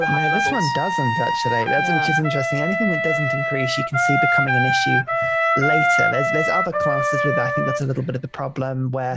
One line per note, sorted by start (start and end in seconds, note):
0.00 0.53 G5
0.53 1.65 A#5
1.65 2.21 G5
2.23 3.92 E5
3.93 4.47 F5
4.47 5.03 G5
5.06 5.61 E5
5.61 6.12 F5
6.12 6.69 E5
6.72 7.84 D5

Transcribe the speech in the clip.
the higher no, this levels. This one doesn't actually. That's yeah. which is interesting. Anything that doesn't increase, you can see becoming an issue later. There's there's other classes with I think that's a little bit of the problem where